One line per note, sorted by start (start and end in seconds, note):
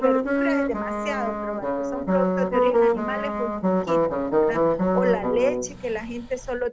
0.00 0.23 C4
0.24 0.69 C#4
0.73 1.61 G#3
1.61 2.06 C#3
2.06 2.51 F#3
2.51 2.72 B3
2.72 2.94 A#3
2.95 3.62 G#3
3.62 3.84 F#3
3.86 4.08 E3
4.09 4.30 C#3
4.30 4.53 D#3
4.53 4.75 E3
4.78 5.20 F#3
5.20 5.65 B2